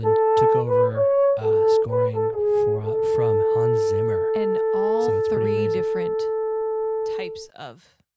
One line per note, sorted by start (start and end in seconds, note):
0.03 0.67 A4
0.67 0.90 B4
0.94 1.41 C#5
1.41 1.88 A4
1.89 2.12 B4
2.13 2.33 A4
2.33 2.80 G#4
2.83 7.50 A4